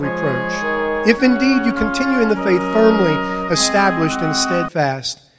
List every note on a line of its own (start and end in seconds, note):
0.00 0.59 F3
0.00 1.16 G#3
0.00 1.17 G#4
0.00 2.36 C#5
0.60 1.18 D#3
1.16 2.34 C#3
1.16 3.52 C#4
1.16 1.74 F#4
1.74 2.33 F4
2.34 3.51 F#3
2.34 3.51 A#4
2.34 4.68 D#5
3.51 4.68 G#3
3.51 4.68 C4
3.51 4.09 G#4
4.09 4.67 F#4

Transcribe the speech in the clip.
reproach. If indeed you continue in the faith firmly established and steadfast,